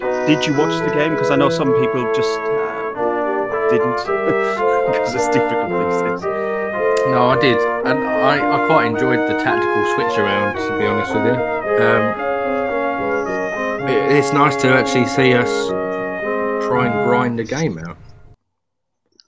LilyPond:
<<
  \new Staff \with { instrumentName = "trumpet" } { \time 4/4 \tempo 4 = 111 b'2. cis''4~ | cis''4. d''2 e''8~ | e''8 f''2. dis''8~ | dis''4. d''4 dis''4 f''8~ |
f''8 fis''4 gis''4 a''16 gis''8. fis''8~ | fis''4 f''8 dis''4 f''4.~ | f''8 dis''4 f''2~ f''8~ | f''4 dis''2 f''4 | }
  \new Staff \with { instrumentName = "horn" } { \time 4/4 fis'4 gis'8 a'8 b'4 a'4~ | a'4. f'8 g'8 a'4 ais'8~ | ais'8 c''4 ais'4 a'4 ais'8~ | ais'8 c''4 ais'4. a'8 ais'8~ |
ais'4. gis'4 cis''8 c''8 ais'8~ | ais'8 gis'8 ais'8 c''4 cis''4. | b'8 ais'8 gis'2. | ais'2 gis'2 | }
  \new Staff \with { instrumentName = "trombone" } { \time 4/4 dis'4 e'2.~ | e'4. d'4 e'8 f'8 g'8~ | g'8 f'8 dis'8 d'4 c'4 g'8~ | g'8 f'2 dis'4 f'8~ |
f'8 dis'4 f'2 fis'8 | f'8 dis'4 gis'2 cis'8~ | cis'4 c'8 cis'2~ cis'8~ | cis'2 c'4 gis4 | }
  \new Staff \with { instrumentName = "tuba" } { \time 4/4 b4 e8 fis8 gis8 e8 a4~ | a4. ais4 a4 g8~ | g8 a4 ais4 f4 g8~ | g8 a4 ais4 c'4 d'8~ |
d'8 dis'4 f'4 ais4 dis'8 | cis'8 c'8 ais8 gis4 cis'8 c'8 ais8 | gis8 fis8 gis8 cis4. cis'8 c'8 | ais8 gis8 fis4 gis4 cis4 | }
>>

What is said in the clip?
Did you watch the game? Because I know some people just um, didn't, because it's difficult these days. No, I did, and I, I quite enjoyed the tactical switch around. To be honest with you, um, it, it's nice to actually see us try and grind the game out.